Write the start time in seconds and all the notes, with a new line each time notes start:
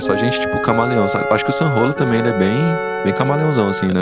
0.00 C4 G#4 D#5 G#5
0.65 C#4 C#5 F5
1.95 F#3 A4 F#5